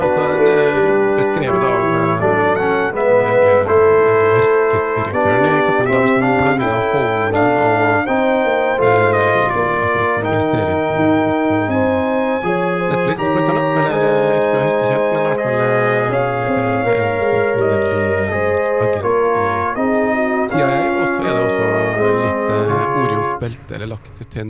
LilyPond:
<<
  \new Staff \with { instrumentName = "trumpet" } { \time 4/4 \tempo 4 = 82 b'2 cis''4 d''8 fis''8 | e''4 c''2 d''4 | e''8 f''8 g''4 f''4 g''4 | f''8 dis''8 d''4 g''2 |
gis''2 ais''4 gis''4~ | gis''4 dis''4 f''2 | dis''2 cis''4 dis''4 | f''4 dis''2 cis''4 | }
  \new Staff \with { instrumentName = "horn" } { \time 4/4 fis'4 g'2 a'4 | b'4 a'2 g'4~ | g'4 a'2 c''4~ | c''4 ais'2. |
c''4 cis''8 c''8 cis''4 c''4~ | c''2 cis''2~ | cis''4 c''4 ais'4 gis'8 fis'8 | f'4 ais'4 gis'2 | }
  \new Staff \with { instrumentName = "trombone" } { \time 4/4 d'2 e'4 d'8 cis'8 | b4 e'2 d'4 | c'8 d'8 e'4 d'4 dis'4 | f'2 dis'2~ |
dis'4 gis'4 g'4 dis'4~ | dis'4 gis'2 ais'4~ | ais'4 gis'4 f'4 dis'4 | cis'2 c'4 f'4 | }
  \new Staff \with { instrumentName = "tuba" } { \time 4/4 b8 a8 g4 fis8 e8 fis4 | gis4 a2 b4 | c'4 cis'4 d'4 c'8 ais8 | a4 ais4 dis4 dis'4 |
c'4 f4 dis4 gis4~ | gis2 cis'8 c'8 ais8 gis8 | g4 gis4 ais4 c'4 | cis'4 fis4 gis4 cis4 | }
>>